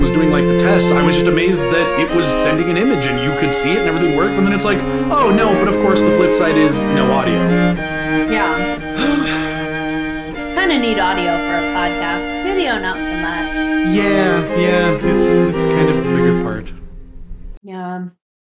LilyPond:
<<
  \new Staff \with { instrumentName = "violin" } { \time 4/4 \tempo 4 = 116 c''2. cis''4 | dis''4 f''2.~ | f''2 dis''8 cis''8 c''4~ | c''8 cis''8 dis''4. f''8 g''4 |
f''4 g''2. | f''1~ | f''4 g''2 dis''4 | c''4 gis'4 ais'4 gis'4 | }
  \new Staff \with { instrumentName = "violin" } { \time 4/4 a'2. ais'4 | gis'1~ | gis'2 g'4 dis'4~ | dis'2 gis'4 ais'4~ |
ais'1~ | ais'1~ | ais'2. g'4 | gis'4 c'4 g'4 f'4 | }
  \new Staff \with { instrumentName = "viola" } { \time 4/4 f'1 | dis'4 cis'2.~ | cis'4 c'4 ais4 gis4~ | gis4 ais4 c'8 d'8 dis'4~ |
dis'8 d'8 dis'2. | d'1~ | d'4 dis'2.~ | dis'4 f'4 c'2 | }
  \new Staff \with { instrumentName = "cello" } { \time 4/4 f2. ais4 | c'4 cis'2. | cis2 dis4 gis,4 | gis4 g4 f4 dis4 |
ais4 dis2. | ais1~ | ais4 dis'2 dis4 | gis4 g8 f8 e4 f4 | }
>>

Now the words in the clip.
was doing like the tests, I was just amazed that it was sending an image and you could see it and everything worked. And then it's like, oh no, but of course the flip side is no audio. yeah, kind of need audio for a podcast. Video, not so much. yeah, yeah, it's it's kind of the bigger part. Yeah,